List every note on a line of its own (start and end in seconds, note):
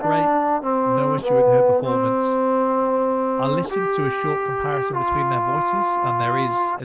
0.00 0.62 D4
0.62 1.21 C4
1.21 1.83 B3
1.83 3.69 C4
3.69 4.93 G4
4.93 6.79 F4